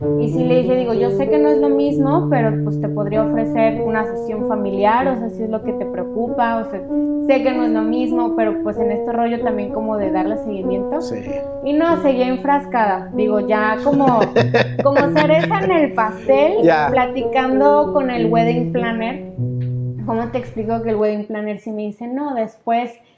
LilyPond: \new Staff \with { instrumentName = "tuba" } { \time 4/4 \tempo 4 = 96 d8 e8 fis8 g8 a4 d4~ | d4 d'4 ais4 b4 | fis4 b4 cis'4 d'4 | dis'4 e'4 ais4 b8 cis'8 |
dis'8 cis'8 b4 cis'4 fis4~ | fis4 b2 b,4 | e4 fis4 gis8 ais8 b8 ais8 | gis8 fis8 e4 fis4 b,4 | }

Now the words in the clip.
Y sí le dije, digo, yo sé que no es lo mismo, pero pues te podría ofrecer una sesión familiar, o sea, si es lo que te preocupa, o sea, sé que no es lo mismo, pero pues en este rollo también como de darle seguimiento. Sí. Y no, seguía enfrascada, digo, ya como, como cereza en el pastel, Ya. platicando con el wedding planner. ¿Cómo te explico que el wedding planner sí me dice, no, después,